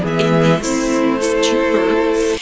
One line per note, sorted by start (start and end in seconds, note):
0.00 0.60 E3
0.00 0.59 B3
0.00 0.60 G#4
0.06 0.62 E5
0.60 2.38 A3
0.60 1.20 C4
0.60 1.19 E4
0.60 2.38 C5
1.19 2.38 E4
1.19 2.38 A4